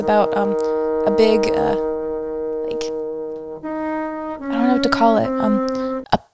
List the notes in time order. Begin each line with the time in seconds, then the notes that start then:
0.00 D#3
3.62 D#4
4.39 C#4
5.22 C4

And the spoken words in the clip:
about um, a big uh, like I don't know what to call it. Um, a